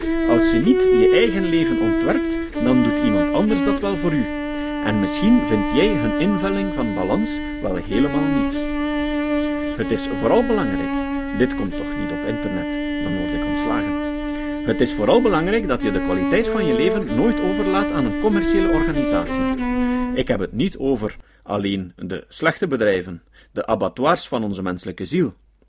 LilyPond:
\new Staff \with { instrumentName = "viola" } { \time 4/4 \tempo 4 = 95 e'4 fis'4 e'2 | d'4. cis'8 d'2~ | d'1~ | d'8 cis'4 d'2 cis'8~ |
cis'2~ cis'8 d'4.~ | d'1~ | d'4 cis'4 a4 d'4~ | d'4 e'4 d'8 c'8 b4 | }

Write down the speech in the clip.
Als je niet je eigen leven ontwerpt, dan doet iemand anders dat wel voor u. En misschien vind jij hun invulling van balans wel helemaal niets. Het is vooral belangrijk, dit komt toch niet op internet, dan word ik ontslagen. Het is vooral belangrijk dat je de kwaliteit van je leven nooit overlaat aan een commerciële organisatie. Ik heb het niet over alleen de slechte bedrijven, de abattoirs van onze menselijke ziel.